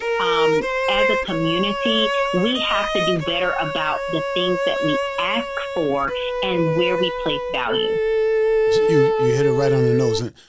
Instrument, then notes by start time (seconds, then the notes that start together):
violin
0.00 A#4
0.61 C5
1.28 C#5
2.54 D#5
3.19 C#5
6.07 B4
7.66 A4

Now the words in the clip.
um, as a community, we have to do better about the things that we ask for and where we place value you you hit it right on the nose. And